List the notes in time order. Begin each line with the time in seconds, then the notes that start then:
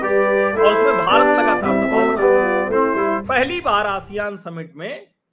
0.00 G3 G4 B4 D5
0.53 A3 E4 A4 C5
1.09 B3 D4 G4 D5
1.36 F4
1.60 G3 C4 E4 E5
1.90 A3 F#4
2.17 G3 B3 G4 D5
2.42 F4
2.68 A3 C4 E4 C5
2.95 G3 E4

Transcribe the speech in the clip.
और उसमें भारत लगातार दबाव बना रहा है। पहली बार आसियान समिट में